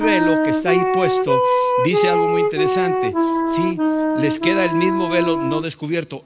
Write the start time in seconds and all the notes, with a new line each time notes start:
0.00 D#4
0.64 F#4
1.26 B4
1.89 G#4
2.52 F#4
3.11 E4
3.74 D#4
4.37 E4